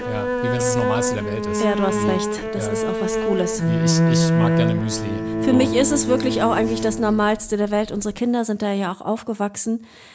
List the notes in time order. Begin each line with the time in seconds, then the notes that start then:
0.00 B3
1.17 G#3
2.41 A3
3.58 E3
4.78 A2